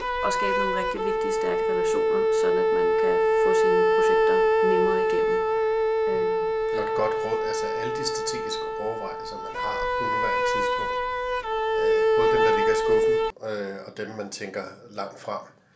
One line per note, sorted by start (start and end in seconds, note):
0.00 0.95 B4
0.97 9.54 A4
9.54 11.42 B4
11.42 13.30 A4